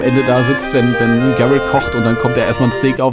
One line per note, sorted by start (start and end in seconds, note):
0.00 0.89 C4
0.00 0.31 D#4
0.00 0.32 C5
0.00 0.61 G#5
0.32 0.62 F4
0.32 0.61 D5
0.61 1.17 G4
0.61 1.80 D#5
0.61 1.19 G5
0.90 1.20 A#3
1.17 1.80 A3
1.17 1.77 C4
1.17 2.38 F5
1.81 2.11 A#3
1.81 2.97 F4
1.81 2.97 D5
2.12 2.41 A3
2.38 2.69 A#3
2.38 2.97 A#5
2.69 2.97 G3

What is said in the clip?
Ende da sitzt, wenn, wenn Garrett kocht und dann kommt er erstmal ein Steak auf